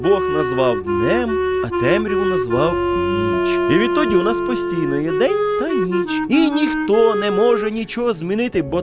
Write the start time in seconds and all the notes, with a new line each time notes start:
0.00 F#4
0.83 F4
1.24 F#4
1.69 F4
2.04 F#4
2.46 F4
5.05 F#4
5.24 G#4
5.65 F#4
5.88 F4
6.04 D#4
6.28 C#4
6.48 D#4
6.89 G#4